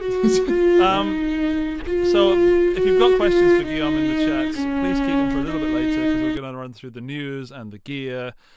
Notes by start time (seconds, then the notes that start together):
0.00 F#4
0.48 F4
0.89 D#4
1.86 F4
2.75 F#4
3.20 F4
3.63 D#4
4.55 C#4
5.46 D#4